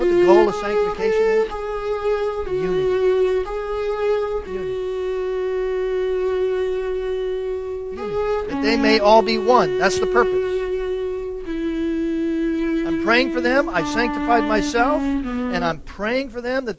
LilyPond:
\new Staff \with { instrumentName = "viola" } { \time 4/4 \tempo 4 = 122 f'4 gis'4 a'4 gis'4~ | gis'4 fis'2 gis'4~ | gis'4 fis'2.~ | fis'1~ |
fis'16 gis'4 cis'4 fis'4.~ fis'16~ | fis'2.~ fis'16 e'8.~ | e'1 | d'2 cis'4 b4 | }